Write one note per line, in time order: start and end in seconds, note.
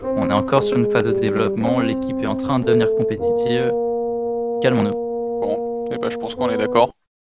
0.02 0.54 C4
0.54 1.06 G#3
1.06 1.59 G3
1.61 2.64 C4
2.64 3.17 A3
3.19 6.36 A#3
6.36 6.89 B3